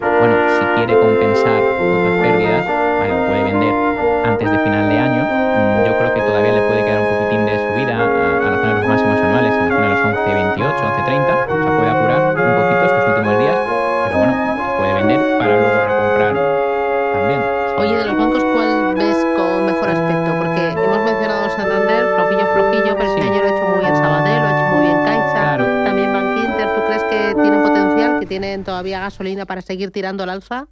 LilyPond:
<<
  \new Staff \with { instrumentName = "trumpet" } { \time 4/4 \tempo 4 = 68 ais'4 f''2.~ | f''4 g''2 gis''4~ | gis''4 f''8 fis''8 gis''4 f''8 fis''8 | gis''4 fis''4 f''4 gis''4~ |
gis''4 fis''8 f''8 fis''8 f''4.~ | f''8 fis''4 gis''2 a''8~ | a''2 ais''4 a''4~ | a''4 g''2 fis''4 | }
  \new Staff \with { instrumentName = "horn" } { \time 4/4 f'4. g'8 a'4 ais'4~ | ais'2 c''2~ | c''4 gis'2. | cis''8 c''8 ais'8 c''8 cis''4 c''8 cis''8 |
dis''8 cis''4 c''4 cis''4.~ | cis''8 b'2. cis''8~ | cis''8 d''2.~ d''8~ | d''2 a'2 | }
  \new Staff \with { instrumentName = "trombone" } { \time 4/4 d'4 c'4. d'16 dis'16 d'8 dis'8 | f'8 d'8 dis'2.~ | dis'4 cis'4 dis'4 cis'8 dis'8 | f'4 fis'4 gis'4 fis'8 f'8 |
dis'8 f'8 fis'8 gis'2~ gis'8~ | gis'8 fis'4 e'2~ e'8~ | e'8 a'4. g'4 fis'4~ | fis'4 g'4 e'4 d'4 | }
  \new Staff \with { instrumentName = "tuba" } { \time 4/4 ais4 a4 f4 ais8 c'8 | d'8 ais8 dis'8 d'8 c'8 ais8 gis4~ | gis4 ais4 c'4 cis'4 | cis4 dis4 f8 fis8 gis8 ais8 |
c'8 cis'8 dis'8 gis4 cis'4.~ | cis'8 dis'4 e'4 e4 a8~ | a8 fis4 g4. d4 | d'8 cis'8 b4 cis'4 d'4 | }
>>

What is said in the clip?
bueno, si quiere compensar otras pérdidas, vale, lo puede vender antes de final de año. Mm, Yo creo que todavía le puede quedar un poquitín de subida a, a la zona de los máximos anuales, a la zona de los 11.28, 11.30. O sea, puede apurar un poquito estos últimos días, pero bueno, puede vender para luego recomprar. También. Sí. Oye, de los bancos, ¿cuál ves con mejor aspecto? Porque hemos mencionado Santander, flojillo, flojillo, pero este año lo ha hecho muy bien Sabadell, lo ha hecho muy bien Caixa, Claro. también Bank Inter. ¿Tú crees que tienen potencial, que tienen todavía gasolina para seguir tirando al alza?